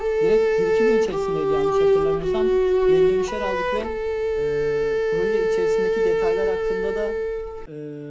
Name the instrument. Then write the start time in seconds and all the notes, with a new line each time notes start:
viola
0.00 A4
1.11 G4
2.21 F#4
3.27 B4
3.83 A4